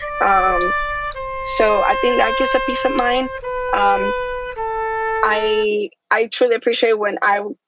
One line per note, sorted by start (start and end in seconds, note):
0.00 1.13 D5
1.14 3.40 C5
3.42 4.55 B4
4.55 5.66 A4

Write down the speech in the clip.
Um, so I think that gives a peace of mind. Um, I I truly appreciate when I